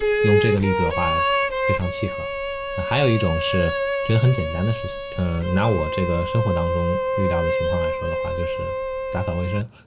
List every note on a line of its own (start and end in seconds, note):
0.00 0.58 G#4
0.61 0.90 A#4
0.90 1.49 C#5
1.49 1.79 C5
1.80 5.40 C#5
5.42 9.61 C5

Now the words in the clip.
用这个例子的话非常契合。那还有一种是觉得很简单的事情，嗯、拿我这个生活当中遇到的情况来说的话，就是打扫卫生、